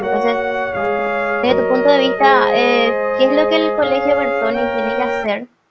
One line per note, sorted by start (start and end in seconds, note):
0.00 0.72 A#3
0.00 0.73 F#4
0.00 2.19 C#5
0.00 0.73 F#5
0.73 1.47 G#3
0.73 1.46 G#4
0.73 1.45 F5
1.46 2.18 F#3
1.46 2.17 A#4
1.46 3.81 D#5
2.17 3.81 G#3
2.17 4.52 G#4
2.17 3.82 C5
3.81 4.55 C#4
3.81 5.26 C#5
3.81 4.53 F5
4.53 5.26 A#3
4.53 5.26 A#4
4.53 5.26 G5